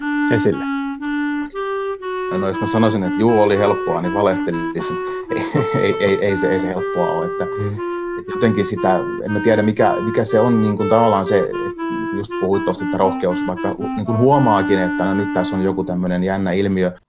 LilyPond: \new Staff \with { instrumentName = "clarinet" } { \time 4/4 \tempo 4 = 120 d'4 cis'4 d'4 g'4 | fis'4 e'4 d'8 e'8 fis'4 | e'8 d'8 e'8 fis'4 e'8 a'4~ | a'8 d'4 g'2 f'8~ |
f'8 fis'4 f'4 dis'4 f'8~ | f'8 g'4 a'4 g'8 f'8 e'8~ | e'8 f'8 e'8 d'8 c'8 d'8 e'8 c'8 | a8 d'2.~ d'8 | }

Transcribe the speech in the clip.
esille? No jos mä sanoisin, että juu oli helppoa, niin valehtelisin. Ei, ei, ei, ei, se, ei se helppoa ole. Että, mm että jotenkin sitä, en mä tiedä mikä, mikä se on niin kuin tavallaan se, että just puhuit tuosta, että rohkeus, vaikka niin kuin huomaakin, että no nyt tässä on joku tämmöinen jännä ilmiö,